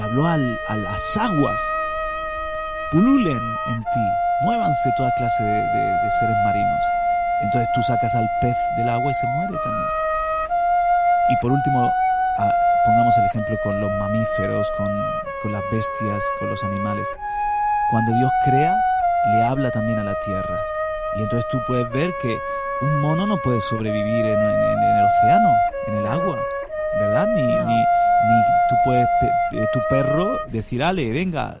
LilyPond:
\new Staff \with { instrumentName = "flute" } { \time 4/4 \tempo 4 = 63 dis''1 | f''1~ | f''2 dis''4 f''4 | fis''4 f''4 dis''2 |
cis''2 gis''4 fis''4 | f''8 dis''2~ dis''8 cis''4~ | cis''4 dis''4 f''4 cis''4 | dis''4 f''2 dis''4 | }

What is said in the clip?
habló al- a las aguas, pululen en ti, muévanse toda clase de, de- de seres marinos. Entonces tú sacas al pez del agua y se muere también. Y por último, pongamos el ejemplo con los mamíferos, con, con las bestias, con los animales. Cuando Dios crea, le habla también a la tierra. Y entonces tú puedes ver que un mono no puede sobrevivir en, en- en el océano, en el Claro. agua, ¿verdad? Ni, No. ni, ni tú puedes, pe- pe- tu perro, decir, ale, venga,